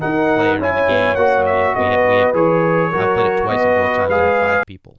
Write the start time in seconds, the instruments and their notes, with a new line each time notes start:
0.00 trombone D#4, tuba D#4, horn A#4, trumpet F#5
0.58 tuba C#4, trombone E4, horn C#5, trumpet G#5
0.89 tuba B3
1.15 tuba A#3, trombone F#4, trumpet F#5
1.45 trumpet E5
1.75 tuba B3, horn B4, trumpet D#5
2.33 tuba E3, trombone G#4, trumpet C#5
2.90 tuba F#3, trombone F#4, horn A#4
3.48 tuba B3, horn B4, trumpet D#5
4.08 tuba G#3, trombone G#4, trumpet F5